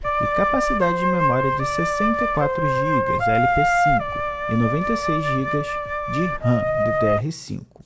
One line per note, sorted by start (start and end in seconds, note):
0.03 0.80 D5
0.80 1.59 C5
1.59 2.39 D5
2.39 3.19 C5
3.19 3.99 F5
3.99 6.39 D5
6.40 7.20 D#5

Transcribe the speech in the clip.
e capacidade de memória de 64 GB LP5 e 96 GB de RAM DDR5.